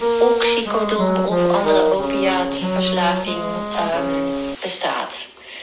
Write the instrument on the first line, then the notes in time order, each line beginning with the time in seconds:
bassoon
0.00 A#3
0.65 G#3
0.98 F#3
1.29 F3
1.63 D#3
1.97 C#3
2.60 F#3
3.25 G#3
3.92 C#3